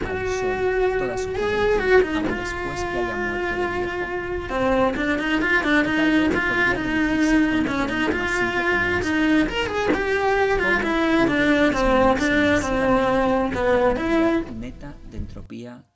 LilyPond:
\new Staff \with { instrumentName = "cello" } { \time 4/4 \tempo 4 = 133 fis'2. gis'4 | fis'8 dis'8 f'2.~ | f'2 c'4 d'8 dis'8 | f'8 d'8 dis'4 f'4 dis'4~ |
dis'4 cis'8 dis'8 f'2 | dis'4 ais'8 gis'8 g'4. f'8 | e'4 d'4 c'4 d'4 | c'2 b4 e'4 | }